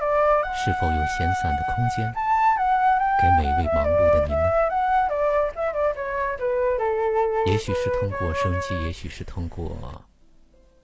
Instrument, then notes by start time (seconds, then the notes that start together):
flute
0.00 D5
0.42 F#5
2.14 A5
2.57 F#5
2.99 G5
3.42 F#5
3.64 E5
3.84 D5
4.29 E5
4.69 F#5
5.09 D5
5.55 E5
5.73 D5
5.95 C#5
6.39 B4
6.78 A4
7.66 B4
8.09 C#5